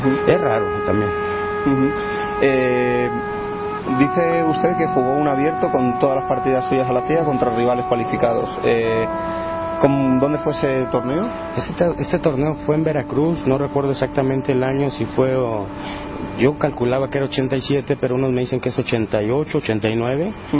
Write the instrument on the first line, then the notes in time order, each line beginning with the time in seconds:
trombone
0.01 G#4
3.83 F#4
8.81 E4
11.67 D4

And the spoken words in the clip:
Es raro también. Eh, dice usted que jugó un abierto con todas las partidas suyas a la ciega contra rivales cualificados. Eh, ¿Dónde fue ese torneo? Este, este, torneo fue en Veracruz, no recuerdo exactamente el año, si fue, yo calculaba que era 87, pero unos me dicen que es 88, 89.